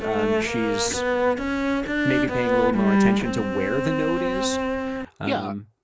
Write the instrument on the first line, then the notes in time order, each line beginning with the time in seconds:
cello
0.00 A3
0.44 A#3
0.93 B3
1.37 C#4
1.86 D4
2.28 B3
2.73 G3
3.24 C4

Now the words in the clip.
Um, she's maybe paying a little more attention to where the note is. yeah, Um,